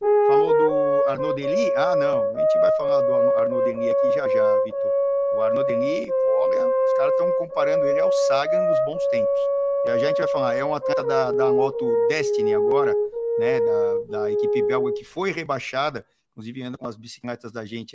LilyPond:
\new Staff \with { instrumentName = "horn" } { \time 4/4 \tempo 4 = 128 gis'4 ais'8 cis''4 c''8 cis''4~ | cis''4 dis''4 cis''4. c''8 | cis''4 c''4 cis''2~ | cis''4 c''2. |
cis''2 dis''4 cis''4~ | cis''2. c''8 ais'8 | gis'4 ais'4 gis'2 | ais'2 gis'2 | }